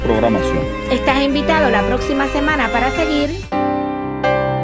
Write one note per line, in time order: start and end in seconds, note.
0.00 0.63 C4
0.00 1.30 D#4
0.00 0.66 G4
0.00 1.28 C5
0.63 1.29 G#3
0.63 1.31 C5
1.28 1.96 G3
1.28 2.60 G4
1.28 1.96 B4
1.28 1.94 D5
1.96 3.26 C4
1.96 3.26 C5
1.96 2.61 D#5
2.60 3.25 G#4
2.60 3.26 F5